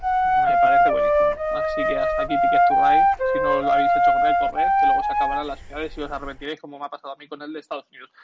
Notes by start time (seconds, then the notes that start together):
0.00 F#5
0.46 F5
0.88 D5
1.36 D#5
2.27 F5
2.70 G5
3.19 C5
3.61 F5
4.54 G5
5.00 G#5